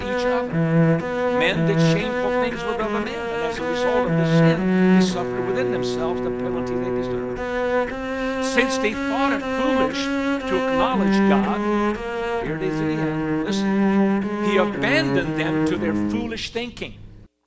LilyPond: \new Staff \with { instrumentName = "cello" } { \time 4/4 \tempo 4 = 118 b4 e4 b4 e4 | b4 ais8 gis8 ais4 b4 | e4 fis4 b,2~ | b,2~ b,8 b4 c'8~ |
c'4. cis'4 c'4 cis'8~ | cis'8 c'4 g4 gis4 ais8~ | ais8 dis2 g4. | gis4 cis4 dis4 gis,4 | }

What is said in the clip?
each other. Men did shameful things with other men, and as a result of this sin, they suffered within themselves the penalty they deserved. Since they thought it foolish to acknowledge God, here it is again, listen, He abandoned them to their foolish thinking